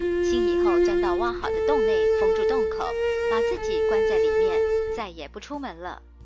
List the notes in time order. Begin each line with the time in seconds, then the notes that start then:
0.00 F4
1.43 A4
2.84 A#4
3.57 A4